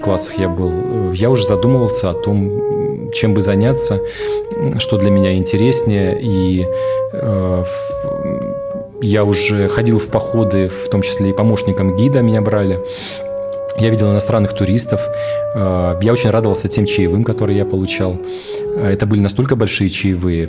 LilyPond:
\new Staff \with { instrumentName = "horn" } { \time 4/4 \tempo 4 = 101 dis'8 e'8 fis'4 b'4. ais'8 | gis'4 ais'2 gis'8 ais'8 | c''4 ais'4 gis'8 ais'8 c''4 | cis''2. gis'4~ |
gis'4 cis''4 b'2~ | b'2 cis''2~ | cis''4 d''4. cis''8 b'8 a'8 | gis'4 fis'4 e'8 fis'8 gis'4 | }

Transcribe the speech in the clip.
классах я был, я уже задумывался о том, чем бы заняться, что для меня интереснее, и э, я уже ходил в походы, в том числе и помощником гида меня брали. Я видел иностранных туристов. Э, я очень радовался тем чаевым, которые я получал. Э, это были настолько большие чаевые